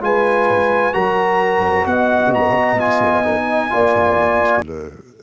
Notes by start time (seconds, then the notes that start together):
0.00 G#3 F4 B4 G#5
0.93 F#3 F#4 A#4 A#5
1.86 B3 D#5 F#5
2.33 A#5
2.77 F4 G#5
3.24 D#4
3.69 A#3 F4 D5